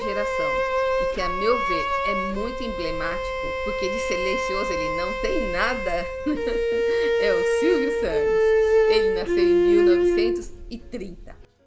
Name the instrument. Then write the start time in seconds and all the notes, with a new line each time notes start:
viola
0.00 C5
1.19 C#5
2.34 C5
6.36 A#4
8.09 A4
9.26 F4